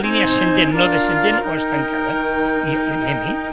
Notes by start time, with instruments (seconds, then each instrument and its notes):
0.00 bassoon C4, cello D#4, oboe C5, clarinet G#5
0.71 bassoon D4, cello F4, oboe A#4, clarinet F5
1.41 cello D#4, bassoon D#4, clarinet G5
2.13 bassoon D#3
2.85 bassoon D#4